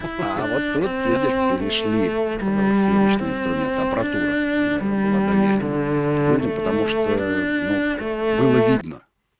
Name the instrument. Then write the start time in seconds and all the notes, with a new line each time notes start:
cello
0.00 E4
0.40 D4
0.84 C4
1.59 A3
2.40 G3
3.19 C4
4.00 D4
4.80 G3
5.61 D3
6.40 A3
7.18 D4
7.99 A3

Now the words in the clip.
снимал? А вот тут, видишь, перешли э, съемочные инструменты, аппаратура э, была доверена людям, потому что, ну, было видно,